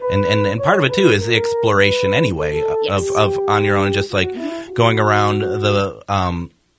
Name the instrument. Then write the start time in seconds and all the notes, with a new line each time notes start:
horn
0.00 B4
0.56 C#5
0.88 B4
1.17 A#4
1.73 B4
2.35 A4
2.92 G4
4.10 F#4
4.37 E4
4.68 F#4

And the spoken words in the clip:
And, and and part of it too is the exploration anyway uh, Yes. of of on your own, just like going around the um